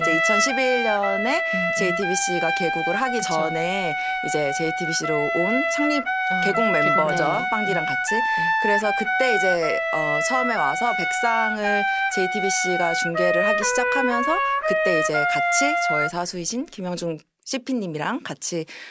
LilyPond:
\new Staff \with { instrumentName = "trumpet" } { \time 4/4 \tempo 4 = 119 e''4 g''4 e''2 | g''2 fis''2~ | fis''2 e''2 | fis''4 e''4 fis''2 |
a''4. g''8 fis''4 e''4~ | e''4 fis''2 g''4 | fis''2 dis''4 b'4 | cis''4 dis''4 f''2 | }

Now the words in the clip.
이제 2011년에 음, JTBC가 개국을 하기 그쵸. 전에 이제 JTBC로 온 창립 어, 개국 멤버죠. 개국, 네. 빵디랑 같이. 네. 그래서 그때 이제 어 처음에 와서 백상을 JTBC가 중계를 하기 시작하면서 그때 이제 같이 저의 사수이신 김영중 CP님이랑 같이